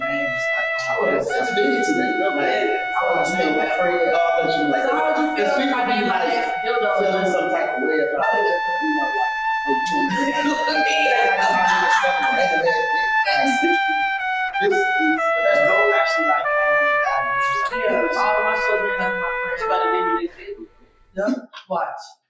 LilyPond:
\new Staff \with { instrumentName = "trumpet" } { \time 4/4 \tempo 4 = 95 e''2 fis''2~ | fis''1~ | fis''1~ | fis''4 a''2. |
ais''4 g''4 a''4 g''4 | a''4 g''4. fis''8 g''16 fis''8. | e''2 d''4 cis''4 | b'2. a'4 | }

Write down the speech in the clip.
name, it's like, oh, that's, that's big to me. Like, I want to say, my friend, oh, that you like, So how would you feel if I named my like, next dildo? feeling some type of way I about, think that's you know, like, oh, you want to like, I'm not even stepping right in there. Like, This is, but that's uh, dope. Actually, like, came with the idea. Like, Yeah, all of my shows named after my It's friend. about the day when they did. Watch.